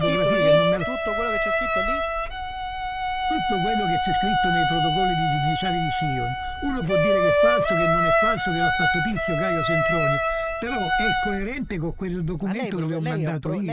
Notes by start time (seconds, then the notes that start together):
0.00 D5
0.79 E5
2.29 F#5
6.88 D5
7.64 E5
8.36 F#5
9.15 E5
10.65 F#5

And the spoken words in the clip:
che lì, non me tutto quello che c'è scritto lì, tutto quello che c'è scritto nei protocolli di, di Savi di Sion. Uno può dire che è falso, che non è falso, che l'ha fatto Tizio, Caio Sempronio, però è coerente con quel ma lei, documento che le ho mandato pro- io.